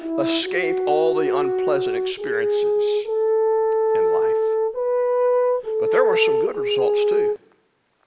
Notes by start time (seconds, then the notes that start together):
0.00 E4
0.42 F#4
2.17 G#4
3.04 A4
4.74 B4
5.63 A4
6.52 G#4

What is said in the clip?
escape all the unpleasant experiences in life. But there were some good results too.